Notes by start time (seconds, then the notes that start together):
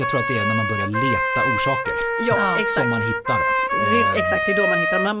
0.00 C#5
0.93 C5
1.84 A#4
3.25 C5
3.68 C#5
4.16 D#5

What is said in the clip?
jag tror att det är när man börjar leta orsaker. ja, Ja, exakt. Som man hittar då. Det är, exakt, det är då man hittar dem. Man,